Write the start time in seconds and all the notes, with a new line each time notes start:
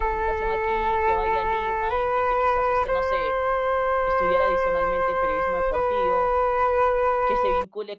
0.00 A4
1.90 B4
2.87 C5
5.72 B4